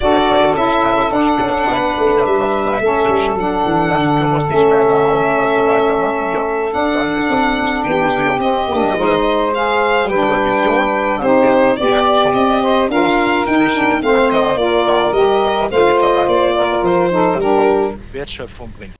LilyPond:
<<
  \new Staff \with { instrumentName = "violin" } { \time 4/4 \tempo 4 = 107 d''4 e''4 fis''2 | e''2 fis''2 | e''1 | fis''2 g''4 dis''4~ |
dis''4 f''4 g''2 | c''4 d''4 dis''4 f''4 | g''4 f''8 dis''8 d''4 dis''4 | f''8 dis''8 d''4 c''4 ais'4 | }
  \new Staff \with { instrumentName = "saxophone" } { \time 4/4 a'2. b'4~ | b'4 a'2.~ | a'1~ | a'2 g'2 |
c''2 b'2 | g'4 d''4. c''8 ais'4~ | ais'4 c''4 ais'2 | c''4. ais'4 a'8 g'4 | }
  \new Staff \with { instrumentName = "saxophone" } { \time 4/4 fis'4 e'4 d'2~ | d'4 cis'4 d'2 | cis'1 | d'2. c'8 d'8 |
dis'4 gis'4 d'2 | dis'4 g'2 f'4 | dis'8 d'8 c'4 f'4 g'4 | f'2~ f'8 dis'8 d'4 | }
  \new Staff \with { instrumentName = "tuba" } { \time 4/4 d'4 cis'4 d'8 cis'8 b8 a8 | g4 a8 g8 fis8 e8 d4 | a1 | d'4 c'4 b4 c'8 ais8 |
gis2 g2 | c'4 b4 c'4 d'4 | dis'4 a4 ais4 g4 | a4 ais4 f4 g4 | }
>>